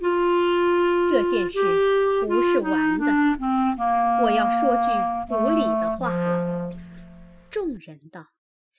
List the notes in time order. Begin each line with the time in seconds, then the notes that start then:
0.00 F4
1.53 G4
2.27 F4
2.61 D#4
2.98 D4
3.38 C4
3.76 A#3
5.27 A3
5.98 F3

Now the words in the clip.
：“这件事不是玩的，我要说句无理的话了。”众人道